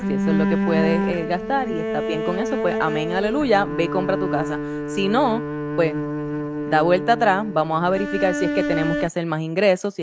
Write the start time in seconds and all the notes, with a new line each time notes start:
0.00 G3
1.14 A3
3.41 D3
7.93 D4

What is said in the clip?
Si eso es lo que puedes eh, gastar y estás bien con eso, pues amén, aleluya, ve y compra tu casa. Si no, pues da vuelta atrás, vamos a verificar si es que tenemos que hacer más ingresos, si